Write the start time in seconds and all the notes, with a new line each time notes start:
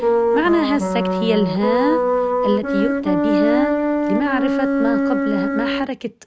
0.00 A#3
0.44 G#3
0.79 F#3
1.59 B3
2.62 C#4
3.03 D4
4.23 C#4